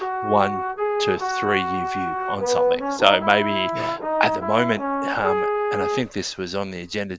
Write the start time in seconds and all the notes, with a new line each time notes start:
0.00 F#4
0.77 G#4
1.20 F#4
2.39 B3
2.79 C#4
3.01 D#4
3.20 E4
4.01 D#4
4.41 E4
4.77 C#4
5.23 G#4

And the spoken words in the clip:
one to three year view on something. So maybe at the moment, um, and I think this was on the agenda